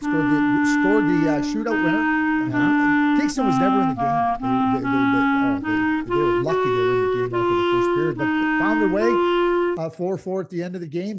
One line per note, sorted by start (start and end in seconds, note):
0.02 1.67 D4
1.67 2.50 D#4
2.50 3.33 D4
3.34 3.95 C4
3.95 4.37 A#3
4.39 4.80 C4
4.80 5.60 C#4
5.60 6.02 D#4
6.08 6.45 F4
6.45 7.28 F#4
7.30 8.13 F4
8.15 8.97 D#4
8.97 9.77 F4